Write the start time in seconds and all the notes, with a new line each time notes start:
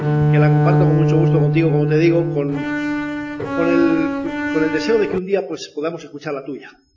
0.00 D3
2.54 D4
3.43 C#4
4.25 D4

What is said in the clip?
que la comparto con mucho gusto contigo, como te digo, con, con, el, con el deseo de que un día pues podamos escuchar la tuya